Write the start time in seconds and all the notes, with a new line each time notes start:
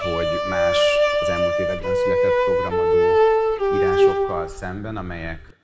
0.00 D5
1.82 B4
2.69 A4
3.58 G4